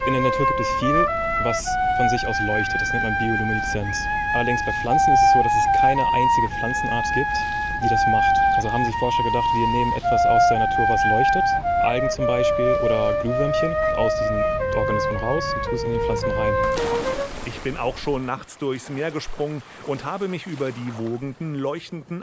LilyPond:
\new Staff \with { instrumentName = "flute" } { \time 4/4 \tempo 4 = 111 c''4. d''8 e''4 fis''4 | g''2. gis''4~ | gis''4 g''4 gis''8 g''8 ais''4 | gis''2~ gis''8 g''4. |
gis''8 ais''2 f''4 g''8~ | g''4. f''8 dis''8 d''4.~ | d''8 dis''2~ dis''8 c''4 | cis''4 ais'4 c''4 ais'8 c''16 cis''16 | }